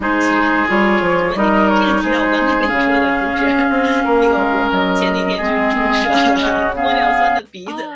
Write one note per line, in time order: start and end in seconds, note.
0.00 0.65 G#3
0.00 0.67 D#4
0.00 1.36 G#4
0.00 0.69 C5
0.67 1.01 G3
0.67 1.35 F4
0.67 1.36 C#5
1.01 1.35 F3
1.35 2.02 G3
1.35 2.70 D#4
1.35 2.02 A#4
1.35 1.68 D#5
1.68 2.02 C#5
2.02 2.70 G#3
2.02 4.04 G#4
2.02 2.68 C5
2.68 3.37 C#3
2.68 5.39 C#4
2.68 4.70 F5
3.37 3.69 C#4
3.69 4.03 C4
4.04 4.36 A#3
4.04 5.37 A#4
4.36 4.69 G#3
4.71 5.38 F#3
4.71 6.03 D#5
5.37 6.06 G#3
5.37 6.07 C4
5.37 6.38 G#4
6.03 7.39 C#3
6.03 6.74 C#4
6.03 6.37 F5
6.38 6.75 F#4
6.38 6.72 D#5
6.75 7.39 B3
6.75 7.39 G#4
6.75 7.39 F5